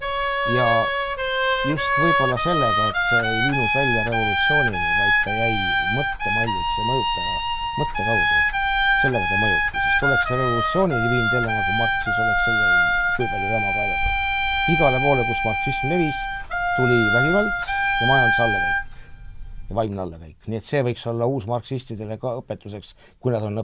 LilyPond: \new Staff \with { instrumentName = "oboe" } { \time 4/4 \tempo 4 = 102 cis''2 c''4 cis''4 | dis''4 f''8 fis''8 gis''4 g''4 | gis''4 g''4. gis''8 ais''4~ | ais''4. gis''4 g''4 gis''8~ |
gis''8 g''8 f''8 dis''4 f''4 g''8~ | g''8 f''2 g''4.~ | g''1 | f''2 g''2 | }